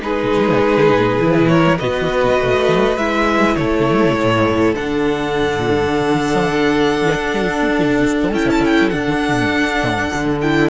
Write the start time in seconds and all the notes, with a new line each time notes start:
0.00 G#3 D#4 G#4 B4
1.18 E3 E4
1.47 A#4 C#5
1.78 B3 F#4 B4 D#5
2.40 A3
2.96 G#3 E4 E5
3.56 A3 A4 C#5
4.14 A2
4.75 D3 D4 F#5
7.14 D4
8.31 C#4 E4 G5
8.50 A5
8.65 G5
8.89 D4 F#5
10.13 D3
10.41 E4 G5